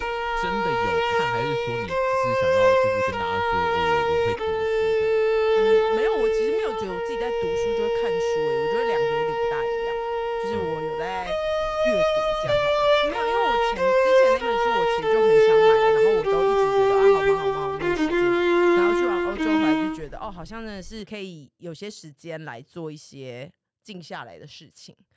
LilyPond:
\new Staff \with { instrumentName = "violin" } { \time 4/4 \tempo 4 = 96 ais'2. c''4~ | c''4 ais'2 a'4~ | a'2. ais'4~ | ais'1~ |
ais'2 dis''2 | d''4 ais'4 c''4 ais'4 | a'2 g'2~ | g'8 f'16 dis'16 f'2 dis'4 | }